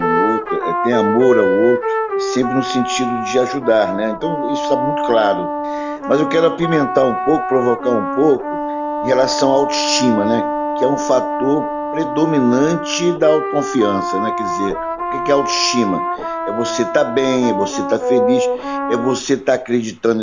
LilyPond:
\new Staff \with { instrumentName = "trombone" } { \time 4/4 \tempo 4 = 100 a'8. g'16 f'8 a'8 b'4 a'8 g'8 | fis'2 e'4 d'4~ | d'2 cis'4 fis'4~ | fis'4 cis'4 d'2~ |
d'1~ | d'2 g'4 f'4~ | f'8 e'8 f'2 e'4~ | e'4 d'8 cis'8 b4 cis'4 | }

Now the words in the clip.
o outro, é, tem amor ao outro, sempre no sentido de ajudar. Né? Então, isso está muito claro. Mas eu quero apimentar um pouco, provocar um pouco, em relação à autoestima, né? que é um fator predominante da autoconfiança. Né? Quer dizer, o que é autoestima? É você estar tá bem, é você estar tá feliz, é você estar tá acreditando